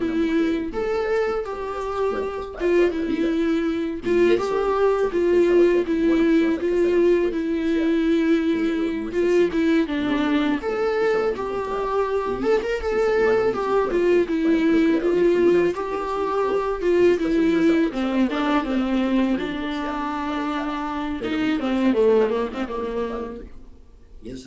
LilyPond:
\new Staff \with { instrumentName = "viola" } { \time 4/4 \tempo 4 = 82 e'4 a'4 g'4. f'8 | e'4. f'8 g'4 f'4 | e'4 f'4 e'2~ | e'8 f'8 e'8 d'4 a'4 g'8~ |
g'4 a'16 ais'16 a'4 g'8 f'8 e'8~ | e'8 f'4 g'4. f'8 e'8~ | e'8 c'8 d'8 c'4 d'4.~ | d'4 dis'8 c'8 a8 ais16 c'16 ais4 | }